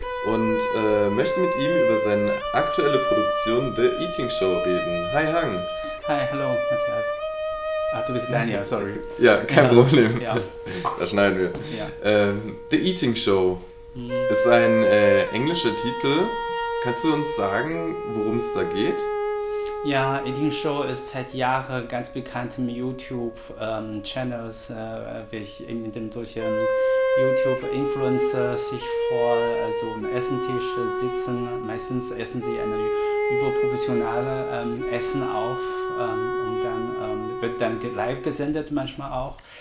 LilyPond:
\new Staff \with { instrumentName = "violin" } { \time 4/4 \tempo 4 = 50 b'4 c''4 d''4 dis''4~ | dis''4 d''4 dis''4 ais'4~ | ais'2.~ ais'8. c''16~ | c''8. ais'2 gis'4~ gis'16~ |
gis'4.~ gis'16 cis''2~ cis''16~ | cis''2 c''4 gis'4 | ais'4 fis'2 gis'4~ | gis'4 fis'2. | }